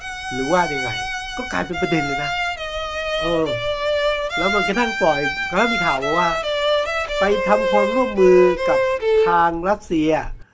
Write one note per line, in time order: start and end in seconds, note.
0.00 1.71 F#5
1.73 2.57 F5
2.57 3.42 D#5
3.46 4.29 D5
4.29 4.72 F5
4.73 5.55 G5
5.55 5.98 F5
6.01 6.43 E5
6.43 6.85 D5
6.85 7.07 E5
7.08 7.29 D5
7.29 8.15 C5
8.16 8.56 B4
8.56 8.99 C5
9.00 9.43 A4